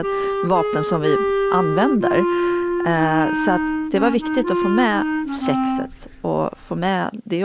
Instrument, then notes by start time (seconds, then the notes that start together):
clarinet
0.00 G4
0.51 G#4
1.01 G4
1.98 F4
2.93 D#4
3.90 C#4
4.18 D#4
4.43 F4
4.88 D#4
5.25 C#4
5.38 C4